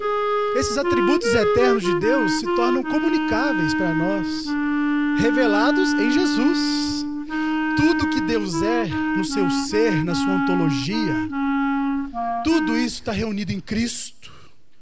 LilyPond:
\new Staff \with { instrumentName = "clarinet" } { \time 4/4 \tempo 4 = 149 gis'2 f'4 ais'8 gis'8 | g'8 f'8 dis'4 f'4 dis'4~ | dis'2. d'4~ | d'1~ |
d'2 dis'2~ | dis'4 e'4 dis'4 cis'4 | dis'4 cis'2 dis'4 | cis'2 ais4 dis'4 | }